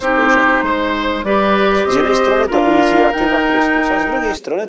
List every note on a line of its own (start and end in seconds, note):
0.00 0.62 C4
0.00 1.25 D#4
0.00 0.64 G4
0.00 1.24 C5
0.62 1.23 G#3
0.62 1.25 C5
1.23 1.84 G3
1.23 2.49 G4
1.23 1.87 B4
1.23 1.84 D5
1.84 2.47 C4
1.84 2.46 C5
1.84 2.46 D#5
2.46 3.13 D4
2.46 3.11 F4
2.46 4.34 A#4
2.46 3.12 F5
3.12 4.37 D#4
3.12 4.37 G5